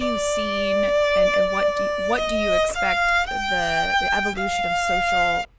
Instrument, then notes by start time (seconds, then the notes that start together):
violin
0.00 D5
2.16 D#5
2.74 F5
3.26 G5
4.36 F5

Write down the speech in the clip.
you seen and, and what do you, what do you expect the the evolution of social